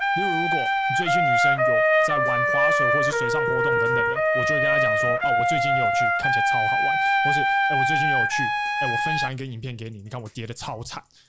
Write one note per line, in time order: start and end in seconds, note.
0.00 1.03 G5
1.05 1.57 F5
1.57 2.08 D#5
2.08 3.11 D5
3.12 4.15 A#4
4.15 5.18 D#5
5.21 6.23 F5
6.23 8.29 G5
8.29 9.28 G#5